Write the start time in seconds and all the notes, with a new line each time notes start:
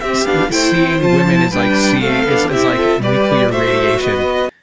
0.00 C4 G4 E5
0.25 B3 D4 F5
0.50 A3 E4 C5 G5
0.75 C4
0.99 F3 F4 A5
1.27 E4
1.49 G3 D4 B4 G5
2.00 A3 C4 A4 F5
2.24 B3 D4
2.47 C4 E4 G4 E5
2.76 F4 A4
2.98 G3 G4 B4 D5
3.50 A3 F#4 C5 E5
3.99 B3 B4 D#5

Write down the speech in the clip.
S- seeing women is like see is is like nuclear radiation,